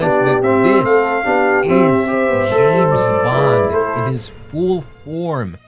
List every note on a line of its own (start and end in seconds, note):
0.00 0.41 B3
0.00 0.42 D4
0.00 0.84 G4
0.00 0.42 D5
0.41 0.83 C4
0.41 1.24 C4
0.41 0.84 E5
0.83 1.24 A3
0.83 1.24 A4
0.83 1.67 F5
1.24 1.67 B3
1.24 1.65 D4
1.24 2.07 G4
1.68 2.07 C4
1.68 2.28 C4
1.68 2.90 E5
2.07 2.48 G4
2.07 3.32 C5
2.28 2.49 B3
2.51 2.71 A3
2.51 3.31 A4
2.71 2.91 G3
2.90 3.32 F#3
2.90 3.72 D5
3.31 3.72 G#3
3.31 4.13 E4
3.31 3.72 B4
3.72 4.14 A3
3.72 4.13 A4
3.72 4.14 C5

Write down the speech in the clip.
us that this is James Bond in his full form.